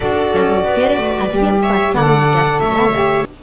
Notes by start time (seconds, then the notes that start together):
0.00 D4 F#4 A4 D5
0.33 C#4
0.63 B3 B4
0.97 A3
1.31 G3 G4
1.61 C#5 E5
1.95 D3 A4 D5 F#5
2.59 A3 C#5 E5
2.92 G4